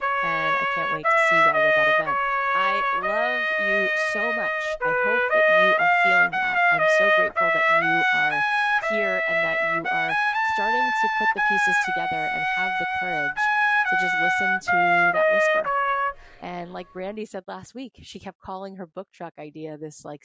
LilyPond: \new Staff \with { instrumentName = "trumpet" } { \time 4/4 \tempo 4 = 119 cis''2 e''4 dis''4 | cis''2 dis''2~ | dis''4. b'4 dis''4 f''8~ | f''8 fis''8 f''8 dis''4 e''4 fis''8~ |
fis''8 gis''4 e''2 fis''8 | gis''8 a''2 gis''4 fis''8~ | fis''2~ fis''8 gis''4 fis''8~ | fis''4 f''4 dis''4 cis''4 | }